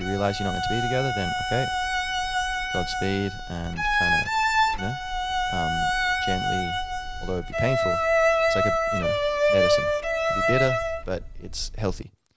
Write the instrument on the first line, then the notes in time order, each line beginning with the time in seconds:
violin
0.00 F#5
3.77 G#5
4.25 A5
4.78 F#5
7.52 E5
9.02 D5
10.03 E5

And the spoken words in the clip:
you realize you're not meant to be together, then okay, Godspeed, and kind of you know um, gently, although it'd be painful, it's like a you know medicine. It can be bitter, but it's healthy,